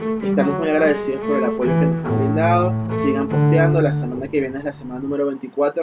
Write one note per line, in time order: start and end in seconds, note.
0.00 0.21 A3
0.21 0.40 G3
0.40 0.82 F#3
0.84 1.22 G#3
1.22 1.63 A3
1.65 2.07 E3
2.07 2.90 A2
2.91 3.30 A3
3.30 4.13 D3